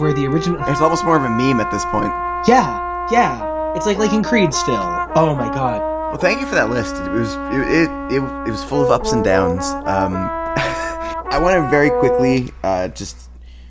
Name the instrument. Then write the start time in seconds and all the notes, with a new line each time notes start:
trombone
0.00 G4
0.59 F4
3.38 D#4
3.96 C#4
4.23 D#4
4.52 F4
5.08 D#4
5.34 C#4
5.62 D#4
6.21 C#4
8.71 B3
9.01 A3
9.27 B3
9.55 C#4
9.83 D4
10.12 E4
11.25 F#4
11.81 B3